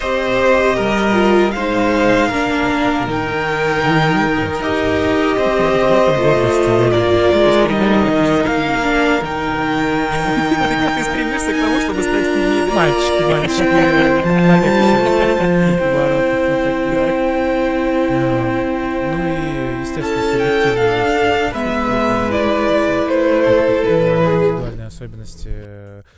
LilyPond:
<<
  \new Staff \with { instrumentName = "violin" } { \time 4/4 \tempo 4 = 78 dis''2 f''2 | g''2 dis''2~ | dis''4 d''4 dis''4 f''4 | g''2. gis''8 ais''8~ |
ais''4. g''4 a''4.~ | a''8 g''2.~ g''8~ | g''2 a''8 g''8 f''4 | e''4 d''4 c''4 b'4 | }
  \new Staff \with { instrumentName = "violin" } { \time 4/4 c''4 ais'4 c''4 ais'4~ | ais'2. c''4~ | c''4 ais'2.~ | ais'1~ |
ais'8 d''4 c''2~ c''8~ | c''1~ | c''2 a'2 | b'2~ b'8 a'4 gis'8 | }
  \new Staff \with { instrumentName = "viola" } { \time 4/4 g'4. f'8 dis'4 d'4 | dis'2 g'2 | f'2 dis'4. d'8 | dis'2.~ dis'8 f'8~ |
f'4. e'4 f'4.~ | f'8 e'2.~ e'8~ | e'2. d'4 | b4 e'2. | }
  \new Staff \with { instrumentName = "cello" } { \time 4/4 c'4 g4 gis4 ais4 | dis2 dis'4 c'4 | a4 ais8 gis8 g8 dis8 ais4 | dis2~ dis8 dis'4 d'8~ |
d'8 ais4 c'4 f8 g8 a8 | f8 c'2.~ c'8~ | c'2 cis'4 d'4 | gis2 a4 e4 | }
>>